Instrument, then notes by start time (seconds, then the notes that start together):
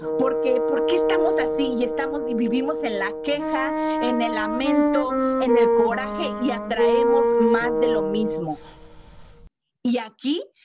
bassoon
0.00 D#3
3.37 D#4
4.62 D4
5.08 C4
5.46 A#3
5.88 G#3
6.76 A#3
7.60 D#3